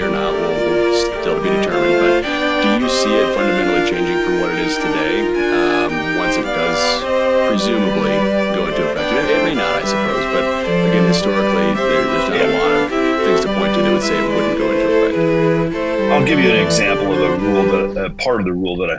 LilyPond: <<
  \new Staff \with { instrumentName = "violin" } { \time 4/4 \tempo 4 = 107 d''2~ d''8 dis''8 f''4 | g''4 dis''4 f''4 g''4~ | g''4. gis''4 g''4 f''8~ | f''8 dis''4 d''2~ d''8 |
g''4 f''8 e''4. d''4~ | d''4 e''4 f''4 e''4 | d''4 e''8 d''8 c''4 b'4 | c''4 d''4. c''8 b'4 | }
  \new Staff \with { instrumentName = "violin" } { \time 4/4 ais'2. c''4 | d''4 c''4. ais'4.~ | ais'2. c''8 d''8~ | d''8 c''4 b'2 c''8 |
d''8 c''8 d''8 b'8 c''2 | b'4 c''8 b'8 a'4 g'8 a'8 | b'2~ b'8 a'8 gis'4 | a'2 g'8 fis'8 g'4 | }
  \new Staff \with { instrumentName = "viola" } { \time 4/4 g'4 f'4 g'4 f'4 | d'4 g'4 f'2 | dis'8 d'8 f'4. g'4.~ | g'1 |
d'4 g'2 a'4 | g'2 c'8 d'8 e'8 fis'8 | g'8 f'8 e'2.~ | e'4 a4 d'2 | }
  \new Staff \with { instrumentName = "cello" } { \time 4/4 g8 a8 ais4 a8 g8 a4 | b4 c'4 d'4 dis'4~ | dis'4. d'4 dis'4 b8~ | b8 c'4 g2 a8 |
b8 a8 b8 g8 c'4 f4 | g4 c'4 a8 b8 c'4 | g4 gis4 a4 e4 | a8 g8 fis8 e8 d4 g4 | }
>>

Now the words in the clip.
or not, will will still to be determined. But do you see it fundamentally changing from what it is today um, once it does presumably go into effect. And it, it, may not, I suppose. But again, historically, there, there's not yeah. a lot of things to point to that would say it wouldn't go into effect. I'll give you an example of a rule that a part of the rule that I